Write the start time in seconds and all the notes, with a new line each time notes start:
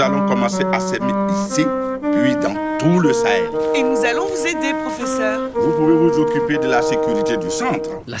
0.02 G3
0.50 F#3
0.99 G3
1.49 C4
2.01 D4
2.52 D#4
3.01 A#3
3.50 D#3
4.51 D#4
4.99 C4
5.53 A#3
6.50 D#3